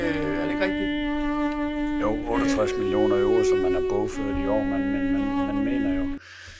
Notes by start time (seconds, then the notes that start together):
0.01 D4
2.32 C#4
2.57 F#4
4.13 C#4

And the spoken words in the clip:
øh, er det ikke rigtigt? Jo, 68 øh, millioner euro, som man har bogført i år, men man, man, man mener jo,